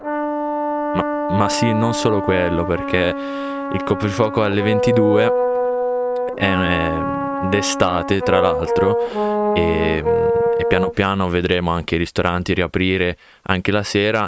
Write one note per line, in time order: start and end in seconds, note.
0.00 2.73 D4
2.73 4.55 C#4
4.55 6.37 B3
6.37 8.18 C#4
8.18 8.63 B3
8.64 9.10 A#3
9.10 10.01 G#3
10.02 10.93 A#3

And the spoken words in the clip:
Ma, sì, non solo quello, perché il coprifuoco alle 22 è, d'estate, tra l'altro, e, e piano piano vedremo anche i ristoranti riaprire anche la sera.